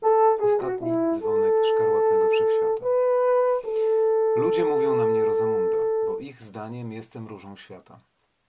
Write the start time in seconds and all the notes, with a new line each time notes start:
0.02 A4
0.39 G#4
0.59 F#4
0.81 E4
1.20 A4
2.82 B4
3.64 A4